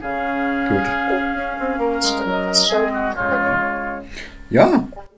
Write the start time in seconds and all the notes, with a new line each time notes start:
0.00 C#3 C#4 G#4 F5
1.33 C#4
1.59 C4
1.77 A#3 A#4
2.03 G#3
2.24 F#3 D#5
2.68 G#3 C4 G#4
2.93 F#4
3.15 C#3 G#3 F4 C#5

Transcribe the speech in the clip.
Gut. Das stimmt, passt schon. Mhm. Ja.